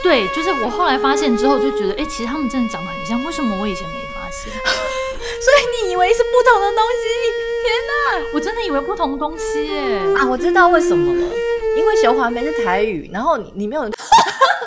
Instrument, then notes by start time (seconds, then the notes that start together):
viola
0.00 C#5
0.68 G#4
1.98 C#5
4.51 C5
5.19 A#4
9.36 A4
9.68 G4
10.38 F4
11.30 A#4
11.60 A4
12.29 A#4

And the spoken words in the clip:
对，就是我后来发现之后就觉得，哎、欸，其实他们真的长得很像。为什么我以前没发现？所以你以为是不同的东西？天哪！我真的以为不同东西哎、欸、啊！我知道为什么了。因为烧番麦是台语，然后你你没有， 你